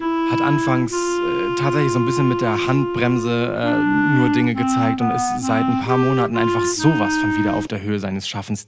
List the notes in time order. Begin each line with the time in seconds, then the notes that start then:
0.00 E4
0.89 F4
3.62 D4
4.53 C4
4.97 B3
5.40 C4
5.85 G4
6.31 F4
6.76 D#4